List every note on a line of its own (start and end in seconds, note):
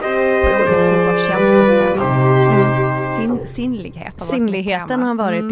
0.00 0.66 C4
0.00 0.62 G4
0.00 1.34 C5
0.00 0.66 D#5
0.62 1.33 F3
0.62 1.28 G#4
0.62 1.98 D5
1.34 1.98 G3
1.34 1.67 G4
1.34 1.97 B4
1.67 1.98 F4
1.97 3.30 C3
1.97 3.30 D#4
1.97 3.29 G4
1.97 3.31 C5